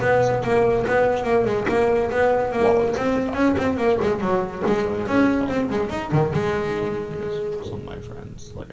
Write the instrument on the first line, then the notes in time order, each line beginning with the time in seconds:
double bass
0.00 B3
0.43 A#3
0.87 B3
1.23 A#3
1.45 G#3
1.68 A#3
2.10 B3
2.52 A#3
2.97 C4
3.34 C#4
3.57 C4
3.77 A#3
4.01 G#3
4.20 F#3
4.66 G#3
5.07 C#4
5.48 C4
5.69 G#3
5.89 D#4
6.12 D#3
6.33 G#3